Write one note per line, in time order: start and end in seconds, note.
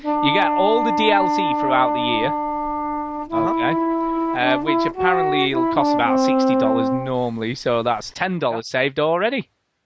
0.00 3.27 D4
3.27 4.37 E4
4.38 4.63 D4
4.63 4.91 E4
4.93 5.48 F#4
5.49 5.76 E4
5.76 6.03 D4
6.03 7.13 C4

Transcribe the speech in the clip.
you get all the DLC throughout the year. Uh-huh. Okay, uh, which apparently will cost about sixty dollars normally. So that's ten dollars saved already.